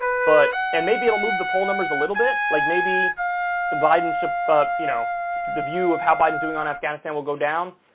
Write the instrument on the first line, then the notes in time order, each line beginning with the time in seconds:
trumpet
0.00 B4
0.52 F#5
2.13 G#5
3.16 F5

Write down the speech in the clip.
but and maybe it'll move the poll numbers a little bit. Like maybe Biden's, uh, you know, the view of how Biden's doing on Afghanistan will go down.